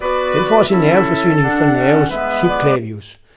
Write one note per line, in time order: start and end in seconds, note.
0.00 0.68 B3
0.00 0.68 F#4
0.00 0.70 B4
0.00 0.67 D5
0.67 1.38 C#4
0.67 1.37 E4
0.67 2.09 A4
0.67 1.37 E5
1.41 1.76 D4
1.41 2.10 D4
1.41 2.10 F#5
1.76 2.11 C#4
2.09 2.76 G#3
2.09 2.76 B3
2.09 2.76 B4
2.09 2.45 E5
2.47 2.76 D5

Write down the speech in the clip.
Den får sin nerveforsyning fra nervus subclavius.